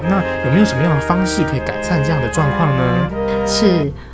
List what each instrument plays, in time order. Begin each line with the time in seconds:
0.00 cello C4, trombone D#4, oboe G#4, clarinet C5
0.40 cello C#4
0.76 cello D#4, clarinet A#4
1.17 oboe G4
1.55 cello G#3, oboe G#4, clarinet C5
2.32 cello G3, trombone F4, clarinet D5
2.70 cello F3
3.08 cello G3, trombone A#3, oboe A#4, clarinet D#5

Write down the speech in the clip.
那有没有什么样的方式可以改善这样的状况呢？是。